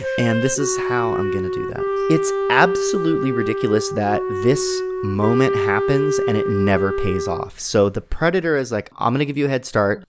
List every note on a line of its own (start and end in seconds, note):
0.00 0.56 C5
0.56 1.72 F#4
1.75 4.04 G4
4.04 5.19 F#4
5.19 7.49 G4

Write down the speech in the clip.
and this is how I'm going to do that. It's absolutely ridiculous that this moment happens and it never pays off. So the predator is like, I'm going to give you a head start.